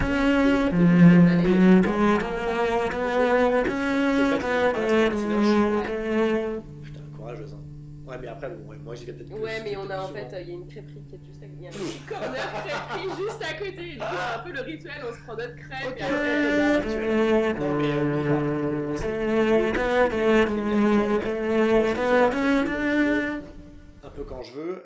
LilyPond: \new Staff \with { instrumentName = "cello" } { \time 4/4 \tempo 4 = 82 cis'4 f4 fis8 gis8 ais4 | b4 cis'4 b8 a8 gis4 | a4 d2.~ | d1~ |
d1~ | d2 d'4 a4 | d2 a4 b8 a8 | gis4 a4 b8 cis'8 d'4 | }